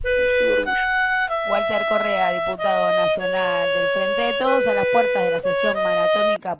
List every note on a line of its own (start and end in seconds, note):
0.03 0.65 B4
0.65 1.29 F#5
1.29 2.56 E5
2.57 3.18 D#5
3.18 4.45 C#5
4.45 5.41 B4
5.43 5.74 C#5
5.74 6.36 D#5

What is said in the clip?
es un orgullo. Walter Correa, diputado nacional del Frente de Todos, a las puertas de la sesión maratónica